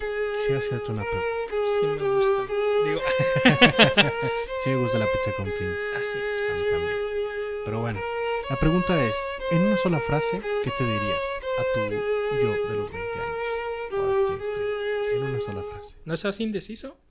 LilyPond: \new Staff \with { instrumentName = "violin" } { \time 4/4 \tempo 4 = 121 gis'2 ais'4 gis'4 | g'4 gis'4 c''4 cis''8 c''8 | ais'4 c''2 gis'4~ | gis'1 |
ais'4 cis''2 c''4 | ais'4 gis'8 cis''4. c''4 | gis'2 ais'2 | g'4 gis'2. | }